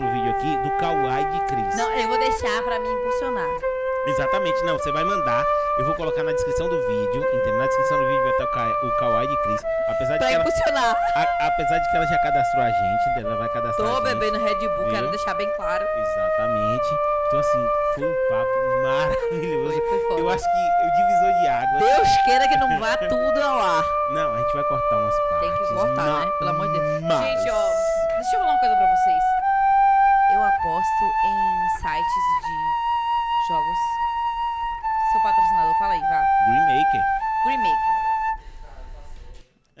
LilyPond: \new Staff \with { instrumentName = "flute" } { \time 4/4 \tempo 4 = 50 g'4. a'8 b'4 c''4 | d''4 b'4 c''4 d''4 | e''4 f''2 d''4~ | d''4 dis''4 d''4 c''4 |
ais'4 f''4 g''4 dis''8 d''8~ | d''2~ d''8 e''4 fis''8~ | fis''8 g''4 a''4 ais''16 b''16 ais''4~ | ais''4 a''4 g''4 a''4 | }